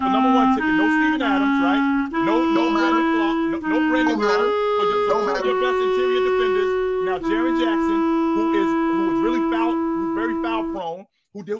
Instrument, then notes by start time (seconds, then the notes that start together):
clarinet
0.00 C4
0.58 D#4
1.18 C#4
2.11 E4
3.60 D#4
4.17 G#4
5.38 F#4
7.19 E4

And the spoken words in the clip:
so number one ticket. No Steven Adams, right? No, no Don't Brandon matter. Clarke. No, no Brandon Don't Clarke. matter. So, your, so Don't of your best interior defenders. Now Jaren Jackson, who is who is really foul, who's very foul prone, who do,